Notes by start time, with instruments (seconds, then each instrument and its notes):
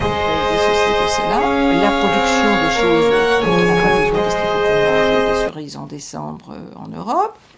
0.00 double bass G#3, horn G#4, oboe C5, violin D#5
1.36 double bass C#4, oboe C#5, violin F5
2.07 double bass C4
2.75 double bass A#3, horn A#4
3.10 violin F#5
3.41 double bass F3, horn G#4, violin G#5
3.81 double bass F#3
4.14 double bass G#3, oboe C5, violin D#5
4.83 double bass C4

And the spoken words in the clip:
engrais, des ceci et de cela, la production de choses dont on n'a pas besoin parce qu'il faut qu'on mange des cerises en décembre euh, en Europe,